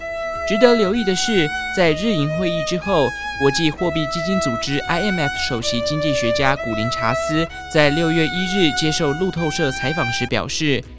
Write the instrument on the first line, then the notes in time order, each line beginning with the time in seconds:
violin
0.00 E5
0.93 F#5
1.87 D#5
2.81 G#5
3.77 E5
4.66 F#5
5.62 D5
6.55 E5
7.49 F#5
9.36 G5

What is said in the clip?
值得留意的是，在日银会议之后，国际货币基金组织 （IMF） 首席经济学家古林查斯在六月一日接受路透社采访时表示。